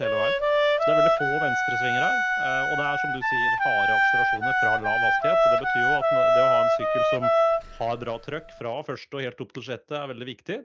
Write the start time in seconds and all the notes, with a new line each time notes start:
0.00 C#5
0.40 D5
0.78 E5
1.18 F#5
3.21 A5
3.58 G5
4.40 F#5
4.82 G5
5.21 E5
5.61 F#5
6.00 E5
6.78 D#5
7.20 E5